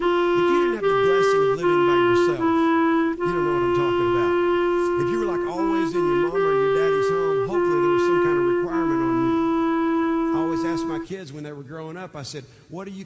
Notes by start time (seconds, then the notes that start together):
0.00 F4
0.79 G4
1.59 F4
2.36 E4
3.17 F4
5.53 E4
5.90 F4
6.31 G4
7.49 F4
8.67 E4